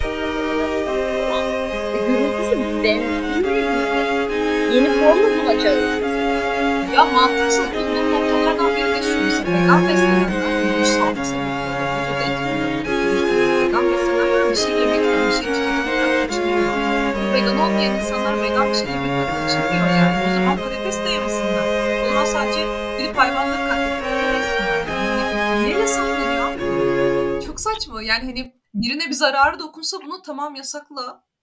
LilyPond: <<
  \new Staff \with { instrumentName = "violin" } { \time 4/4 \tempo 4 = 70 dis''2.~ dis''8 f''16 fis''16 | f''4 gis''4. fis''8 f''4 | fis''4 dis''4 f''8 fis''8 gis''4 | fis''4 f''2 gis''4 |
cis''4 dis''8 f''8 fis''4 f''4 | dis''2 f''2 | dis''2. f''4 | g''4 gis''4 f''4 cis''4 | }
  \new Staff \with { instrumentName = "violin" } { \time 4/4 ais'4 c''2. | gis'1 | ais'4 gis'2 cis''4 | c''4 cis''2 gis'4 |
ais'4 gis'4 ais'8 c''8 cis''4~ | cis''4 c''4 cis''2 | c''2. cis''4~ | cis''4 dis''4 cis''4 gis'4 | }
  \new Staff \with { instrumentName = "viola" } { \time 4/4 g'2 gis'4 dis'4 | cis'4 dis'8 cis'8 dis'4 cis'4~ | cis'4 dis'4 cis'8 dis'8 f'4 | dis'4 cis'4. dis'8 f'4~ |
f'4 dis'4 cis'8 dis'8 f'8 cis'8 | ais'4 gis'2.~ | gis'1 | ais'4 gis'2 f'4 | }
  \new Staff \with { instrumentName = "cello" } { \time 4/4 dis'4 c'4 gis2 | cis'4 c'2 cis'4 | ais4 c'4 cis'4 f8 fis8 | gis4 cis2 cis'8 c'8 |
ais4 c'4 ais4 gis4 | g4 gis4 cis8 dis8 f8 fis8 | gis2. cis'4 | c'8 ais8 c'8 gis8 cis'4 cis4 | }
>>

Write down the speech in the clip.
An ne hatırlamıyorum ama e, görüntüsü benziyor ya gün hani yeni formu bulacağız mesela yani. Ya mantıksız bulduğum noktalardan biri de şu. Mesela vegan beslenenler hani bu sağlık sebepli olabilir ya da etik olabilir, ekolojik olabilir. Vegan beslenenler bir şey yemekten, bir şey tüketmekten kaçınıyorlar. Ama vegan olmayan insanlar vegan bir şey yemekten kaçınmıyor yani. O zaman patates de yemesinler. O zaman sadece gidip hayvanları katledip onları yesinler yani. Hani niye yasaklanıyor abi bu? Çok saçma. Yani hani birine bir zararı dokunsa bunu tamam yasakla.